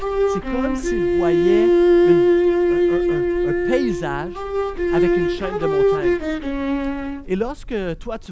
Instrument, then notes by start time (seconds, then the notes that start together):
viola
0.00 G4
0.43 C4
0.83 F4
4.34 G4
4.76 F4
5.41 G4
5.49 G#4
5.60 G4
6.01 F4
6.20 D#4
6.41 C#4